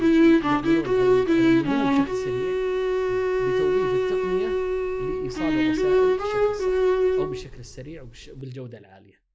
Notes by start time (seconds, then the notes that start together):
0.00 E4
0.42 D4
0.63 E4
0.85 F#4
1.26 E4
1.64 C#4
2.06 F#4
5.36 D#4
5.77 F#4
6.18 G#4
6.59 F#4